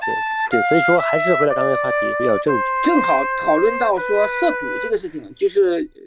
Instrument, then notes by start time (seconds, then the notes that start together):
trumpet
0.00 A5
0.50 F5
0.98 E5
1.49 D5
2.47 C5
3.96 B4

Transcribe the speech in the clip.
对对对对，所以说还是回到刚才的话题，要有证据。正好讨论到说涉赌这个事情，就是